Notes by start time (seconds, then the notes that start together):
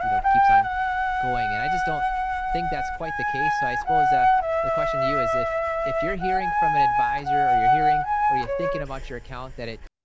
0.00 F#5
0.23 G5
0.62 F#5
3.00 G#5
3.85 F#5
4.41 E5
6.19 F#5
6.38 G#5
7.23 F#5
8.03 G#5
8.46 C#5